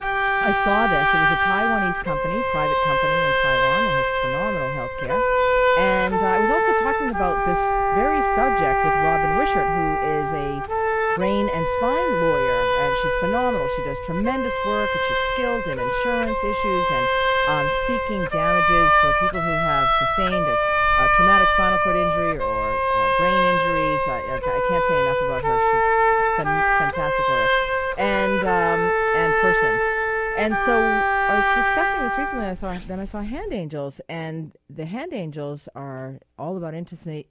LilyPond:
\new Staff \with { instrumentName = "oboe" } { \time 4/4 \tempo 4 = 59 g'2 c''2~ | c''4 b'4 a'4 g'4~ | g'2~ g'8 a'8 b'4~ | b'2 c''4. b'8 |
c''2 d''4 e''4 | d''2 c''2 | b'4 a'4 g'8 c''4 b'8 | a'2 g'2 | }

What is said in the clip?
I saw this. It was a Taiwanese company, private company in Taiwan that has phenomenal health care. And I was also talking about this very subject with Robin Wishart, who is a brain and spine lawyer, and she's phenomenal. She does tremendous work, and she's skilled in insurance issues and um, seeking damages for people who have sustained a, a traumatic spinal cord injury or, or uh, brain injuries. I, I, I can't say enough about her. She's a fantastic lawyer and um, and person. And so I was discussing this recently. I saw then I saw hand angels, and the hand angels are all about intimacy,